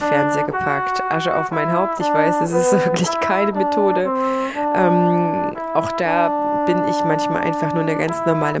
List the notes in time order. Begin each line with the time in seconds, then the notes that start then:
0.00 D4
0.52 F#4
1.51 E4
1.99 D4
2.51 B3
3.05 E4
3.53 D4
4.03 C4
4.53 D4
5.54 E4
6.04 D4
8.08 E4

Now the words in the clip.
Fernseher gepackt. Asche auf mein Haupt. Ich weiß, es ist wirklich keine Methode. Ähm, auch da bin ich manchmal einfach nur eine ganz normale